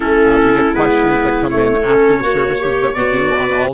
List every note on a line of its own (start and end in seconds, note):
0.00 0.74 A3
0.00 0.74 C#4
0.00 1.85 E4
0.00 0.74 A4
0.74 1.48 G#3
0.74 1.48 B3
0.74 1.48 B4
1.50 1.86 A3
1.50 2.22 A3
1.50 2.94 C#5
1.86 2.22 C#4
1.86 2.20 A4
2.20 2.96 A#3
2.20 2.59 F#4
2.20 3.31 C#5
2.59 2.95 G4
2.94 3.69 B3
2.94 3.69 F#4
2.94 3.68 D5
3.34 3.69 B4